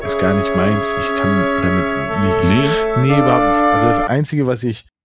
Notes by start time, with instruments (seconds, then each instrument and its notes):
0.00 bassoon C#3, clarinet G#4, oboe C#5, flute E5
1.02 bassoon C#4
2.08 bassoon A3, clarinet A4
3.07 bassoon D4, oboe D5, flute F5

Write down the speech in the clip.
Ist gar nicht meins. Ich kann damit nicht. Nee, Nee, überhaupt nicht. Also das Einzige, was ich,